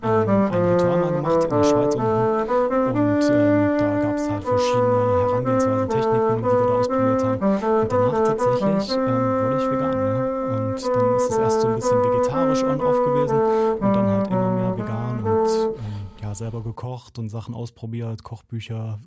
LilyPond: \new Staff \with { instrumentName = "bassoon" } { \time 4/4 \tempo 4 = 122 a8 g8 f4. e8 d4 | a4 b8 c'8 d'2~ | d'4 b2 c'4 | a4 b4 c'4 g8 a8 |
b8 a8 b8 g8 c'2~ | c'2 b4 a4 | b4 c'4 b4 a4 | g4 fis4 gis4 a4 | }